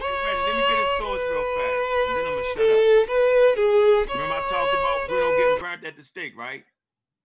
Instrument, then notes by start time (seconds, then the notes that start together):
violin
0.00 C#5
1.03 B4
2.56 A4
3.07 B4
3.56 G#4
4.07 C#5
5.08 B4